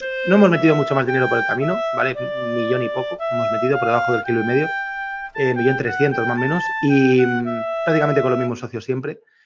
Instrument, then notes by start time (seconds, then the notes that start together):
clarinet
0.00 C5
0.51 E5
1.06 G5
1.59 E5
2.14 D5
3.18 E5
3.71 F5
4.24 G5
5.34 A5
5.54 G5
5.86 F#5
6.10 G5
6.36 A5
6.88 G5
7.17 F#5
7.44 E5